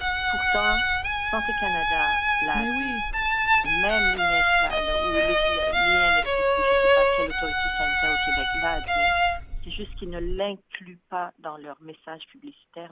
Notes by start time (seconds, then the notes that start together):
0.00 F#5
1.03 G#5
3.12 A5
3.65 G#5
3.89 F#5
4.17 F5
4.70 D#5
5.72 F5
6.24 C#5
7.29 F#5
8.87 F5